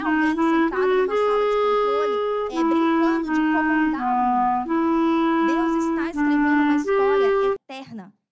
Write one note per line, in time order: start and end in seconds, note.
0.00 0.34 D#4
0.34 0.70 E4
0.71 1.07 F#4
1.07 2.52 G#4
2.52 3.24 E4
3.24 3.96 D#4
3.96 4.65 B3
4.65 6.10 E4
6.13 6.84 D4
6.84 7.56 G4